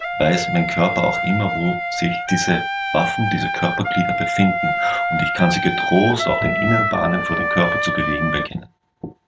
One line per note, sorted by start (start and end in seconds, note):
0.00 2.27 F5
2.27 3.81 G5
3.84 5.38 F5
5.38 6.15 G5
6.18 6.93 E5
6.93 8.47 D5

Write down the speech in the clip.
weiß mein Körper auch immer, wo sich diese Waffen, diese Körperglieder befinden. Und ich kann sie getrost auf den Innenbahnen vor dem Körper zu bewegen beginnen.